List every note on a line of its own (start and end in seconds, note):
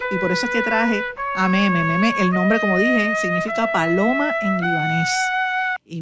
0.00 1.15 B4
1.16 2.31 C#5
2.31 3.47 D#5
3.47 4.61 E5
4.61 5.76 F#5